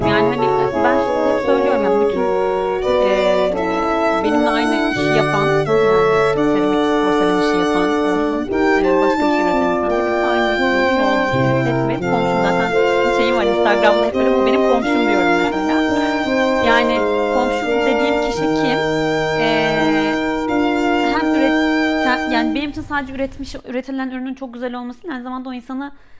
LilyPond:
<<
  \new Staff \with { instrumentName = "violin" } { \time 4/4 \tempo 4 = 85 cis''1 | d''4 e''4 fis''2 | e''4 fis''2. | g''8 a''4. g''2~ |
g''4 f''2 d''4 | dis''4 f''4 g''2 | f''2 g''2~ | g''4 f''4 g''2 | }
  \new Staff \with { instrumentName = "saxophone" } { \time 4/4 gis'8 a'8 gis'4 fis'8 gis'8 ais'4 | b'4 a'2 d''4 | cis''4 d''2. | ais'8 c''8 d''2 c''4~ |
c''8 ais'8 a'4 c''4 ais'4 | c''4 ais'2 c''4~ | c''4 ais'2.~ | ais'1 | }
  \new Staff \with { instrumentName = "horn" } { \time 4/4 e'8 fis'8 e'8 dis'8 cis'4 fis'4~ | fis'4 e'4 d'8 e'8 fis'8 g'8 | a'1 | g'4 f'2~ f'8 d'8 |
e'4 c'4 f'2 | g'4 f'4 dis'2~ | dis'4 d'4 dis'2~ | dis'4 f'4 dis'2 | }
  \new Staff \with { instrumentName = "tuba" } { \time 4/4 cis4 cis'8 b8 ais8 gis8 fis4 | b4 cis'4 d'4 d4 | a4 d'2. | dis'4 d'8 c'8 ais4 c'4 |
c4 f4 a4 ais4 | c'4 d'4 dis'8 d'8 c'8 ais8 | gis4 ais4 dis2 | dis'4 d'4 dis'2 | }
>>